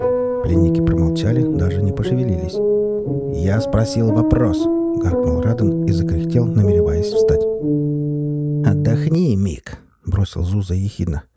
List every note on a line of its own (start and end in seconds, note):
0.00 0.49 B3
0.51 1.27 E3
1.27 1.51 D#3
1.51 2.02 C#3
2.03 2.53 F#3
2.53 3.03 G#3
3.06 3.55 C#3
3.55 4.06 C#4
4.07 4.58 D#4
4.59 5.09 E4
5.10 5.58 B3
5.58 6.59 E3
6.62 7.12 G#3
7.12 7.60 A3
7.60 9.13 D3